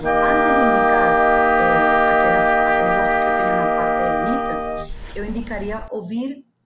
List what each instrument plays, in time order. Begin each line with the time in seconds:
0.00 bassoon D#3, clarinet A#3, oboe G4, flute D#5